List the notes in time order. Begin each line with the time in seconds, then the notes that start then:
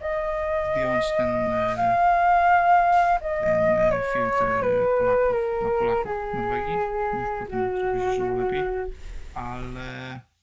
0.00 D#5
1.76 F5
3.20 D#5
3.91 C#5
4.62 B4
5.32 A#4
6.04 G#4
7.48 F#4